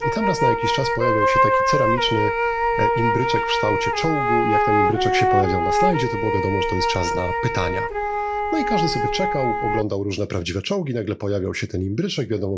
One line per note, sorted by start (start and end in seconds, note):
0.00 0.99 A#4
0.99 1.97 C5
1.97 3.93 A#4
3.93 4.91 G#4
4.93 5.42 F#4
5.42 5.92 G#4
5.92 7.89 A#4
7.90 9.82 G#4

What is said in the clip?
I tam raz na jakiś czas pojawiał się taki ceramiczny e, imbryczek w kształcie czołgu. I jak ten imbryczek się pojawiał na slajdzie, to było wiadomo, że to jest czas na pytania. No i każdy sobie czekał, oglądał różne prawdziwe czołgi, nagle pojawiał się ten imbryczek, wiadomo